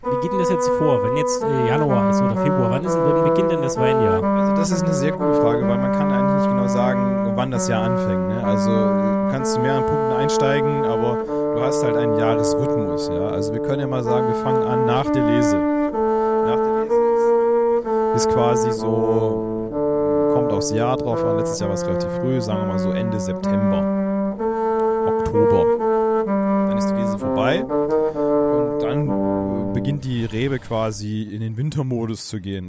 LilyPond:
\new Staff \with { instrumentName = "bassoon" } { \time 4/4 \tempo 4 = 64 b4. a8 g8 fis8 e4 | a8 g8 fis8 d8 g2 | fis4 g4 a2 | d2. a4 |
d'4 a4 ais4 a4 | a,4 d4. e8 f4 | fis4 g4 a4 ais8 a8 | g4 c8 d16 dis16 d4 g,4 | }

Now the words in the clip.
Wie geht denn das jetzt vor? Wenn jetzt äh, Januar ist oder Februar, wann ist denn, wann beginnt denn das Weinjahr? Also das ist eine sehr gute Frage, weil man kann eigentlich nicht genau sagen, wann das Jahr anfängt. Ne? Also du kannst zu mehreren Punkten einsteigen, aber du hast halt einen Jahresrhythmus. Ja, also wir können ja mal sagen, wir fangen an nach der Lese. Nach der Lese ist ist quasi so kommt aufs Jahr drauf an. Letztes Jahr war es relativ früh, sagen wir mal so Ende September, Oktober. Dann ist die Lese vorbei und dann äh, beginnt die Rebe quasi in den Wintermodus zu gehen.